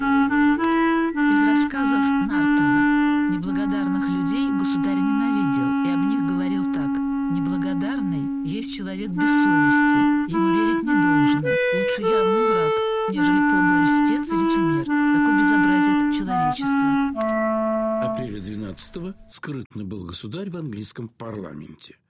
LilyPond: \new Staff \with { instrumentName = "clarinet" } { \time 4/4 \tempo 4 = 105 cis'8 d'8 e'4 d'4 cis'4 | d'2 cis'2~ | cis'1~ | cis'1 |
d'2 e'4 d'4 | b'4 a'2 d'4~ | d'4 e'4 d'2~ | d'8 b8 cis'4 a2 | }